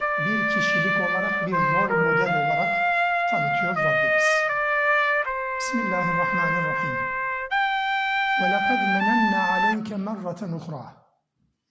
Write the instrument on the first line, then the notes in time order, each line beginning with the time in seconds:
trumpet
0.00 D5
1.51 C5
1.89 A#4
2.25 F5
3.75 D#5
4.49 D5
5.25 C5
7.50 G5
9.00 A5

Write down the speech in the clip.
bir kişilik olarak bir rol model olarak tanıtıyor Rabbimiz. Bismillahirrahmanirrahim. Ve lekad menenna aleyke merraten.